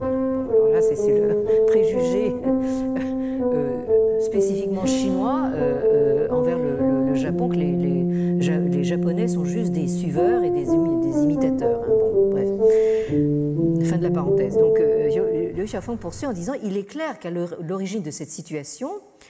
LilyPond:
\new Staff \with { instrumentName = "tuba" } { \time 4/4 \tempo 4 = 124 c'4 a4 gis4 a4 | b4 c'2 b4 | a4 g4 c'4. b8 | a4 b4 c'4 f4~ |
f1~ | f4 f'4 e'4 d'8 c'8 | ais8 a8 g4 a4 d4 | e4 f8 g8 a2 | }